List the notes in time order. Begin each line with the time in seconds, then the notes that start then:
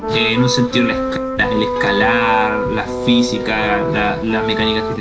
0.00 A3
0.32 B3
0.70 C4
1.40 B3
2.82 B2
3.53 E3
4.27 A3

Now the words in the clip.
Eh, en un sentido la esca- el escalar, la física, la, las mecánicas que te